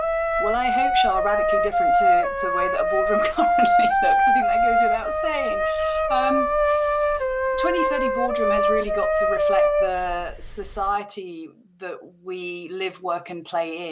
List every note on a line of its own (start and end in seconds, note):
0.00 0.55 E5
0.58 1.13 F#5
1.14 1.69 D#5
1.71 2.22 F5
2.22 2.76 C#5
2.76 3.31 D#5
3.36 3.89 F5
3.89 4.42 G5
4.42 4.97 F5
5.02 6.08 D#5
6.08 7.18 D5
7.19 8.28 C5
8.28 8.83 D5
8.86 9.37 D#5
9.37 9.92 D5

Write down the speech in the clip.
Well, I hope, Char, radically different to, to the way that a boardroom currently looks. I think that goes without saying. Um, 2030 boardroom has really got to reflect the society that we live work and play